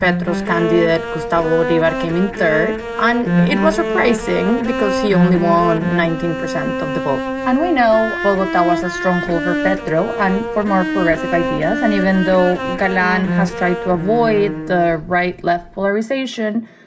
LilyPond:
\new Staff \with { instrumentName = "cello" } { \time 4/4 \tempo 4 = 129 f8 g8 a4 ais4 b4 | c'8 ais8 a4 ais4 f8 g8 | a4 ais4 c'4 f8 g8 | a8 f8 c'2.~ |
c'4 f'4 e'4 f'4 | d'4 ais2 dis'4 | c'4 d'4 dis'8 d'8 c'8 ais8 | gis8 f8 ais4 dis2 | }